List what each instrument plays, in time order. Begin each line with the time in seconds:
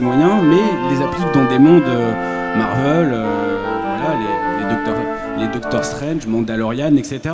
0.00 clarinet E4, bassoon E4, oboe C5, flute G5
0.37 bassoon A3, flute A5
0.44 clarinet F4
0.60 bassoon G3
0.79 bassoon F3
1.01 oboe D5
1.11 oboe E5
1.18 bassoon A#3, oboe D5, flute G5
1.59 bassoon C4, clarinet E4, oboe C5
1.81 flute F5
1.97 bassoon F3, clarinet C4, oboe A4
3.21 bassoon A#3, clarinet D4, oboe A#4
3.60 bassoon A3, clarinet E4, flute G5
3.82 bassoon G3
3.99 bassoon F3, oboe A4, flute A5
4.22 bassoon E3
4.38 bassoon F3, clarinet D4
4.59 bassoon G3, flute F5
4.81 bassoon A3, flute E5
5.18 bassoon A2, clarinet C#4
5.39 oboe G4
5.59 bassoon D3, clarinet A3, oboe F#4, flute D5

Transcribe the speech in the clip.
moyens, mais les appliquent dans des mondes Marvel, voilà, les, les, les Strange, Mandalorian, etc.